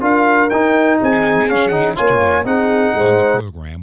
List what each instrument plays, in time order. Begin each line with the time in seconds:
0.00 tuba D4, trombone F4, horn A#4, trumpet F5
0.49 tuba D#4, trombone D#4, trumpet G5
0.99 tuba C4, horn G#4, trumpet G#5
1.49 tuba C#4, trombone C#4, trumpet F5
1.68 trombone D#4, trumpet F#5
1.95 tuba A#3, trombone F4, horn C#5, trumpet G#5
2.44 tuba C4, trombone D#4, horn G#4, trumpet F#5
2.94 tuba G#3, horn C5